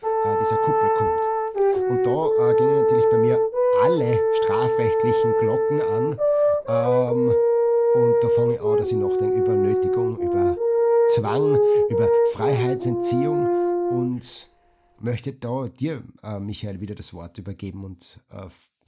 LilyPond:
\new Staff \with { instrumentName = "horn" } { \time 4/4 \tempo 4 = 136 a'2.~ a'8 g'8 | fis'4 a'2. | b'4 a'2.~ | a'2 d''4 cis''8 b'8 |
ais'2.~ ais'8 gis'8 | fis'2. f'4 | ais'4. gis'4. ais'4 | gis'8 fis'8 f'2. | }